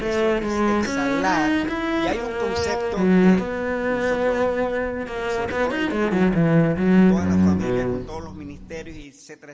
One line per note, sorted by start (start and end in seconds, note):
0.00 0.42 A3
0.42 0.84 G#3
0.86 1.25 C#4
1.25 1.67 D#4
1.68 2.10 E4
2.12 2.96 A#3
2.96 3.38 F#3
3.38 5.06 B3
5.06 5.49 A#3
5.51 5.70 B3
5.70 5.91 D#4
5.91 6.11 G#3
6.11 6.32 F#3
6.34 6.76 E3
6.76 7.19 F#3
7.19 7.60 F#2
7.60 8.02 B2